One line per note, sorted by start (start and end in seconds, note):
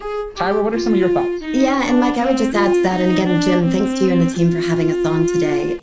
0.00 0.34 G#4
0.35 0.72 G4
0.74 1.40 F4
1.40 1.76 D#4
1.81 2.18 D4
2.18 2.52 C4
2.52 2.88 F4
2.91 3.25 D#4
3.25 3.61 D4
3.61 4.34 C4
4.34 5.78 F4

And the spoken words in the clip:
Tyra, what are some of your thoughts? Yeah, and Mike, I would just add to that. And again, Jim, thanks to you and the team for having us on today.